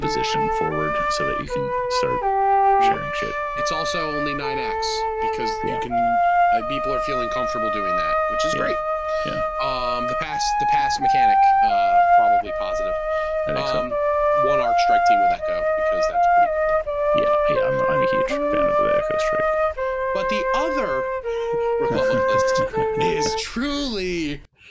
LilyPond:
\new Staff \with { instrumentName = "flute" } { \time 4/4 \tempo 4 = 82 a'4 d''4 b'4 g'4 | d''2 a'2 | f''4 dis''2.~ | dis''2 gis''4 g''4 |
f''4 dis''2 d''4 | f''4 dis''4 f''8 dis''8 d''4 | c''4 d''4 dis''4 c''4~ | c''4 ais'4 c''4 a'4 | }